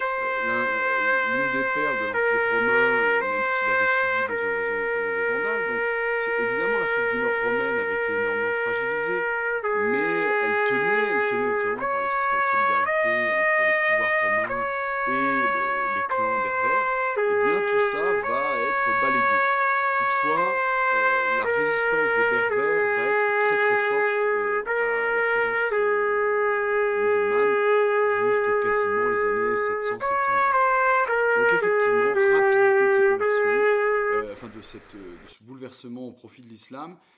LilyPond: \new Staff \with { instrumentName = "trumpet" } { \time 4/4 \tempo 4 = 56 c''2 ais'4 c''4 | ais'1~ | ais'4 gis'2 cis''4 | dis''4. cis''4. c''4 |
gis'4 cis''2 c''4 | ais'4 gis'2 ais'4 | gis'1 | cis''8 c''8 ais'8 gis'8 g'4 gis'4 | }